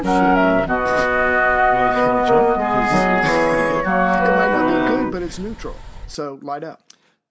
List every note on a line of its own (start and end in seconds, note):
0.00 0.66 F#3
0.00 0.64 C#4
0.00 0.67 A#4
0.00 0.34 F#5
0.34 0.66 E5
0.66 1.93 B2
0.66 3.84 B3
0.66 2.59 F#4
0.66 3.22 D#5
1.93 2.25 B3
2.26 2.56 A#3
2.56 2.88 G#3
2.56 3.83 G#4
2.91 3.23 F#3
3.22 3.84 E3
3.22 4.18 C#5
3.83 4.48 F#3
3.83 4.48 A#3
3.83 5.11 F#4
4.19 5.15 B4
4.49 5.14 B2
4.49 5.12 D#4